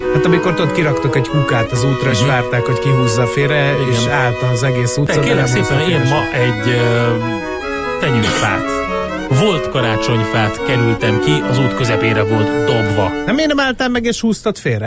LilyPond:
<<
  \new Staff \with { instrumentName = "violin" } { \time 4/4 \tempo 4 = 142 b'2. cis''4 | dis''2 cis''2 | dis''1 | e''8 fis''4. gis''4 fis''4~ |
fis''4 gis''2 fis''4 | e''4 dis''8 e''16 fis''16 dis''4 cis''4 | e''4 fis''4 g''8 fis''8 e''4~ | e''4 fis''2. | }
  \new Staff \with { instrumentName = "viola" } { \time 4/4 fis'4 gis'2~ gis'8 ais'8 | b'2 cis''2 | b'1 | ais'4 b'2.~ |
b'2 e''4. dis''8~ | dis''8 cis''4 c''16 ais'16 c''4 cis''4~ | cis''2 fis'4 b'4 | a'1 | }
  \new Staff \with { instrumentName = "clarinet" } { \time 4/4 dis'2 e'2 | fis'1~ | fis'1 | e'4 fis'4 e'4 dis'8 e'8 |
fis'8 dis'8 e'8 fis'8 gis'4 cis'8 dis'8 | e'8 gis'8 a'8 dis'8 gis'8 fis'8 e'4~ | e'4 cis'4 d'2 | cis'4 d'2. | }
  \new Staff \with { instrumentName = "bassoon" } { \time 4/4 b8 a8 gis8 fis8 e8 dis8 cis4 | b,4 b4 ais2 | b1 | cis'4 dis'4 e'4 b8 cis'8 |
dis'8 b8 e'8 dis'8 cis'8 b8 ais8 c'8 | cis'4 fis4 gis4 a4~ | a4 ais4 b8 a8 g4 | a4 d2. | }
>>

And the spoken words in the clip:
Hát amikor ott kiraktak egy kukát az útra, és várták, hogy kihúzza félre, Igen. és állt az egész utca, Te de nem szépen, én ma egy uh, fenyőfát, volt karácsonyfát kerültem ki, az út közepére volt dobva. Nem, miért nem álltál meg és húztad félre?